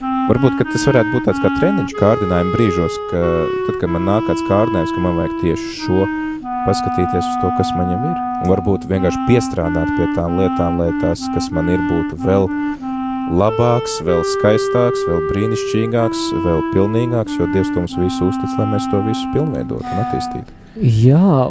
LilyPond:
\new Staff \with { instrumentName = "clarinet" } { \time 4/4 \tempo 4 = 94 c'8 cis'8 dis'4 cis'4 gis'4~ | gis'4 fis'4 e'2~ | e'4 dis'4 b2~ | b2 c'4 d'4 |
c'4 d'8 c'8 d'4 c'8 d'8 | c'4 a'4 g'2~ | g'4 e'2 d'4 | c'2. b4 | }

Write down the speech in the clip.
Varbūt tas varētu būt tāds kā treniņš kārdinājuma brīžos, ka tad, kad man nāk kāds kārdinājums, ka man vajag tieši šo paskatīties uz to, kas man jau ir, un varbūt vienkārši piestrādāt pie tām lietām, lai tās, kas man ir, būtu vēl labāks, vēl skaistāks, vēl brīnišķīgāks, vēl pilnīgāks, jo Dievs to mums visu uztic, lai mēs to visu pilnveidotu un attīstītu. Jā,